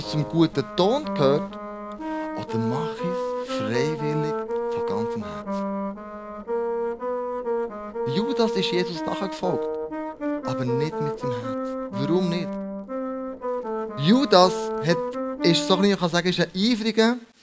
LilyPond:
\new Staff \with { instrumentName = "bassoon" } { \time 4/4 \tempo 4 = 121 gis,4 gis4 g4 gis4 | dis'4 a4 b4 c'8 ais8 | a4 ais4. gis8 g4 | gis4 ais4 b4 ais8 gis8 |
ais2 dis'4 dis4 | dis'8 d'8 c'8 ais8 a8 b8 c'4 | g2 c'4 b8 a8 | gis4 a4 b8 c'8 d'4 | }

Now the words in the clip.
zum guten Ton gehört, oder mache ich es freiwillig von ganzem Herzen. Judas ist Jesus nachgefolgt, aber nicht mit seinem Herz. Warum nicht? Judas hat, ist so ich kann sagen, ist ein eifriger,